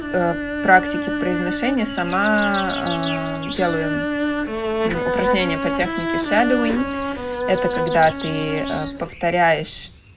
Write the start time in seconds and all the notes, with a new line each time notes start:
0.00 D4
1.77 C#4
3.58 D4
4.46 A3
4.93 B3
5.38 C#4
5.84 E4
6.24 D4
6.75 C#4
7.15 B3
8.07 C#4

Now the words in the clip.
э, практике произношения сама э, делаю упражнения по технике shadowing. Это когда ты э, повторяешь